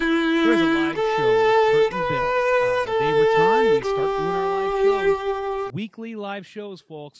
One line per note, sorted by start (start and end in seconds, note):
0.00 0.94 E4
0.95 1.90 A4
1.90 2.86 B4
2.86 3.81 A4
3.82 5.70 G4